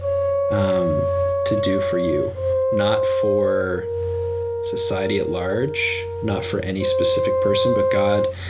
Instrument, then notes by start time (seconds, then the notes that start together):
horn
0.00 C#5
2.34 C5
3.68 A#4
6.79 C5